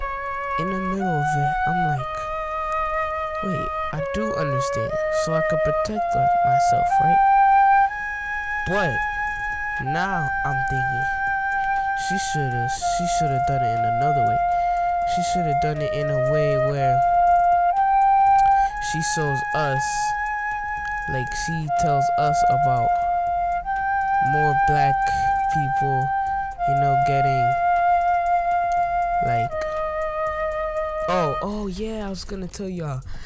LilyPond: \new Staff \with { instrumentName = "flute" } { \time 4/4 \tempo 4 = 61 cis''4 fis''4 dis''2 | cis''4 dis''4 f''4 g''4 | gis''2 g''2~ | g''4 f''2. |
dis''4 f''4 g''4 gis''4~ | gis''2 f''2 | g''2. f''4~ | f''2 dis''2 | }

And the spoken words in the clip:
In the middle of it, I'm like, wait, I do understand. So I could protect myself, right? But now I'm thinking she should have she should have done it in another way. She should have done it in a way where she shows us like she tells us about more black people, you know, getting like oh oh yeah i was gonna tell y'all